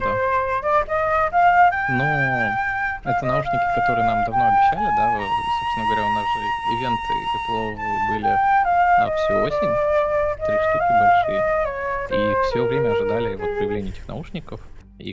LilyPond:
\new Staff \with { instrumentName = "flute" } { \time 4/4 \tempo 4 = 139 c''4. d''8 dis''4 f''4 | g''2. f''8 dis''8 | f''2 g''4 gis''4 | ais''1~ |
ais''2 a''4 g''4 | f''4 dis''4 d''2 | dis''4 f''4 dis''4 cis''4 | c''4 ais'2 gis'4 | }